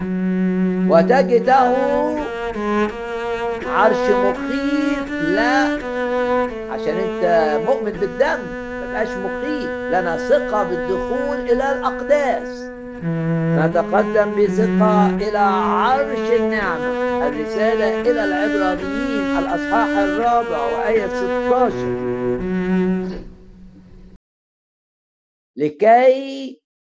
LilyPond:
\new Staff \with { instrumentName = "cello" } { \time 4/4 \tempo 4 = 83 fis2 b4 ais8 gis8 | ais4 b4 cis'4 d'4 | b4 a2 b4~ | b1~ |
b2 e4 gis4 | fis4 gis4 a4 b4 | a4 d'4 cis'4 d'4 | ais4 b4 b,4 fis4 | }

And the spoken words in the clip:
وتجده عرش مخيف. لا عشان أنت مؤمن بالدم. ما بقاش مخيف لنا ثقة بالدخول إلى الأقداس. نتقدم بثقة إلى عرش النعمة الرسالة إلى العبرانيين الأصحاح الرابع وآية 16 لكي